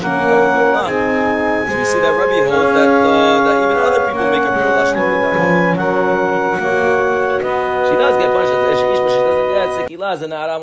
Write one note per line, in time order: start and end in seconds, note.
0.00 0.84 A#3
0.00 0.82 C#4
0.00 0.82 A#4
0.00 0.84 F#5
0.84 1.66 C4
0.84 1.67 D#4
0.84 1.66 G#4
0.84 2.49 G#5
1.67 2.48 G#3
1.67 4.13 G#4
1.67 2.49 C5
2.48 3.71 C#4
2.48 4.96 C#5
2.48 4.14 F5
3.72 4.12 B3
4.12 4.53 A#3
4.12 6.59 C#4
4.12 4.94 F#5
4.54 4.94 G#3
4.94 5.35 F#3
4.94 5.76 B4
4.94 5.76 G#5
5.37 5.75 F3
5.75 6.58 F#3
5.75 6.58 A#4
5.75 7.40 F#5
6.58 7.41 A#3
6.58 9.88 F#4
6.58 7.42 C#5
7.41 9.88 B3
7.41 9.88 B4
7.41 9.88 D#5